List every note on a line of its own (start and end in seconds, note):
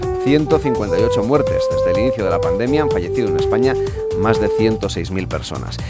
0.00 0.43 F#4
0.45 0.63 G4
0.63 0.85 A4
0.87 1.31 B4
1.32 2.20 C5
2.20 2.64 B4
2.65 3.04 A4
3.04 3.91 G4
3.93 4.80 A4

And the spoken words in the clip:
158 muertes. Desde el inicio de la pandemia han fallecido en España más de 106.000 personas.